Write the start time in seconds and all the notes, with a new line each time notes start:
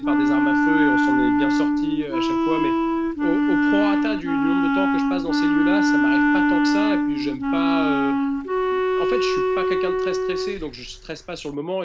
0.00 D4
2.09 E4
3.15 D4
4.22 C#4
5.25 D4
7.37 C#4
8.44 F#4